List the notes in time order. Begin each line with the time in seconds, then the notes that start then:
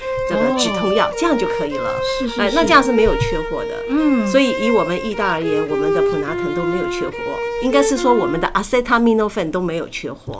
0.00 C5
0.56 D5
1.11 A#4
1.69 C5
2.26 A#4
3.97 C5
5.12 A#4
5.42 G#4
5.69 G4
6.26 F4
7.11 A#4
7.69 A4
7.95 F4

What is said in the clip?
这个止痛药，这样就可以了。是是那这样是没有缺货的。嗯，所以以我们益大而言，我们的普拿疼都没有缺货，应该是说我们的 acetaminophen 都没有缺货。